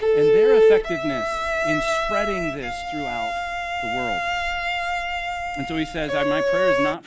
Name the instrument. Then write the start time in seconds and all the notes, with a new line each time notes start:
violin
0.00 A4
0.84 E5
2.62 F5
6.08 C#5